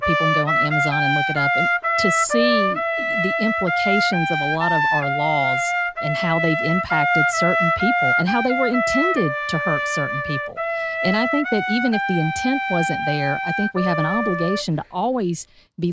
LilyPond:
\new Staff \with { instrumentName = "trumpet" } { \time 4/4 \tempo 4 = 131 d''4 e''8 f''8 g''4 f''4 | e''4 d''4 e''2 | f''4 g''4 a''4 f''4~ | f''4 e''2 f''4 |
e''4 f''4 g''8 f''8 e''4 | d''2. e''4~ | e''4 fis''4 g''2~ | g''2 d''2 | }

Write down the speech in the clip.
People can go on Amazon and look it up. And to see the implications of a lot of our laws and how they've impacted certain people and how they were intended to hurt certain people. And I think that even if the intent wasn't there, I think we have an obligation to always be